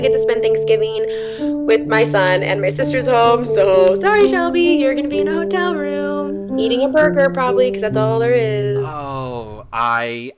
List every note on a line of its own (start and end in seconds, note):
0.00 1.38 A3
1.38 1.85 D4
1.85 2.78 D3
2.79 2.99 D4
2.99 3.23 C#4
3.24 3.45 B3
3.45 3.68 A3
3.72 4.18 G3
4.20 4.64 C4
4.64 5.10 D4
5.12 6.49 G3
6.49 6.95 C4
7.00 7.46 F3
7.46 7.89 G3
7.89 8.82 C3